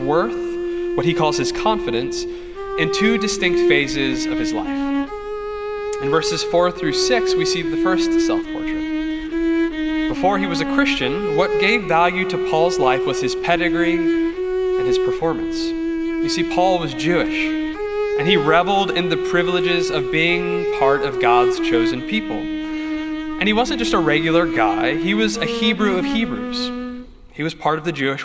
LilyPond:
\new Staff \with { instrumentName = "viola" } { \time 4/4 \tempo 4 = 71 f'2. g'4 | f'8 dis'4 cis'8 gis'2 | fis'4 e'4 dis'4 e'8 dis'8 | cis'4 gis'4 fis'2 |
e'4 fis'4 e'2 | dis'4 gis'4 fis'2 | gis'4 fis'8 e'8 dis'2 | e'2 ais8 b16 cis'16 b4 | }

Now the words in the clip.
worth, what he calls his confidence, in two distinct phases of his life. In verses 4 through 6, we see the first self portrait. Before he was a Christian, what gave value to Paul's life was his pedigree and his performance. You see, Paul was Jewish, and he reveled in the privileges of being part of God's chosen people. And he wasn't just a regular guy, he was a Hebrew of Hebrews. He was part of the Jewish